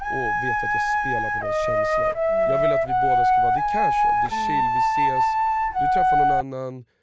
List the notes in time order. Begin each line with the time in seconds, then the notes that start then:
0.00 G#5
1.41 D#5
2.14 E5
2.86 F#5
3.56 G#5
4.30 A5
5.72 F#5